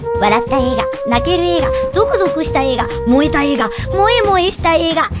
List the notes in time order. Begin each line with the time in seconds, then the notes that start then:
0.02 A#4
0.47 C5
0.95 C#5
1.45 C5
1.91 C#5
2.38 A#4
3.84 C5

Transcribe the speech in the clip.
笑った映画。泣ける映画。ゾクゾクした映画。燃えた映画。萌え萌えした映画。